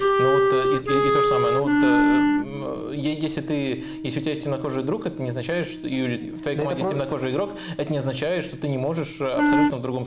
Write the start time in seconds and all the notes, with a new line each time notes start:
0.00 G4
0.85 G#4
1.63 D4
2.44 D#4
9.35 D4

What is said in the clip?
Ну вот э, и, и- и то же самое. Ну вот если ты, если у тебя есть темнокожий друг, это не означает, что и в твоей это команде есть темнокожий игрок, это не означает, что ты не можешь абсолютно в другом